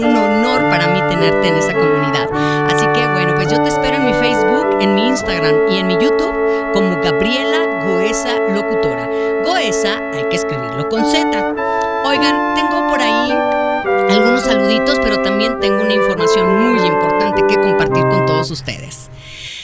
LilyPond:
<<
  \new Staff \with { instrumentName = "trumpet" } { \time 4/4 \tempo 4 = 104 f''2 e''2 | d''2 fis''2 | e''1~ | e''1~ |
e''2. fis''4 | a''2. g''4 | f''4 e''2 d''4 | c''2 b'4 c''4 | }
  \new Staff \with { instrumentName = "horn" } { \time 4/4 a'2 b'4 a'4~ | a'2. b'4~ | b'4 a'2.~ | a'1~ |
a'1~ | a'2 d''2 | b'4 c''2 b'4 | a'2 g'2 | }
  \new Staff \with { instrumentName = "trombone" } { \time 4/4 d'2. cis'4 | fis'2 d'2~ | d'4 cis'2.~ | cis'1~ |
cis'2. d'4 | e'4 f'2 d'4 | g'1 | e'4 d'2 dis'4 | }
  \new Staff \with { instrumentName = "tuba" } { \time 4/4 d'4 d4 g4 a4 | d2 d'8 cis'8 b8 a8 | g4 a2.~ | a1~ |
a2. d'4 | cis'4 d'2 b4 | g4 c'2 g4 | a8 g8 fis4 g4 c4 | }
>>